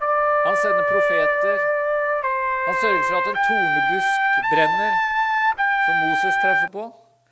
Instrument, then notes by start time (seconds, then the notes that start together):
trumpet
0.00 D5
2.23 C5
3.34 G5
4.42 A5
5.57 G5